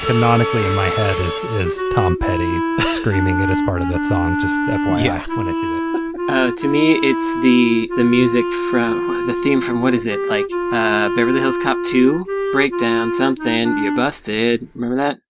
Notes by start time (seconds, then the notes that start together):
0.02 A4
1.63 G4
1.75 F#4
2.17 E4
3.08 D4
3.71 C#4
3.91 D4
5.27 E4
6.14 F4
6.57 E4
7.87 F4
10.07 G4
10.49 F4
12.24 G4
12.68 F4
13.36 D#4
13.61 D4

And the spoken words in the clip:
canonically in my head is is Tom Petty screaming it as part of that song. Just FYI Yeah. when I see that. Uh, to me, it's the the music from the theme from what is it like? Uh, Beverly Hills Cop Two breakdown something. You're busted. Remember that?